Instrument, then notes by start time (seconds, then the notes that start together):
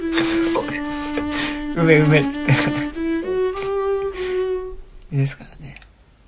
viola
0.00 E4
0.60 D4
1.77 C#4
2.33 D4
2.95 E4
3.23 F#4
3.52 G4
4.13 F#4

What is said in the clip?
うめえうめえっつって。ですからね。